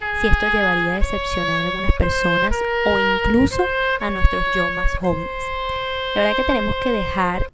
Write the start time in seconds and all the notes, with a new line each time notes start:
0.00 G#4
1.00 C#5
2.01 C5
2.50 A#4
3.50 C5
3.99 C#5
5.03 C5